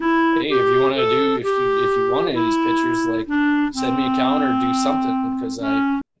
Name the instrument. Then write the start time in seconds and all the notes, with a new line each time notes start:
clarinet
0.00 E4
0.48 G4
0.94 A4
1.42 G4
2.32 E4
3.26 D4
3.73 C4
5.59 C#4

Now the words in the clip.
Hey, if you want to do if you if you want any of these pitchers, like send me a counter, do something because I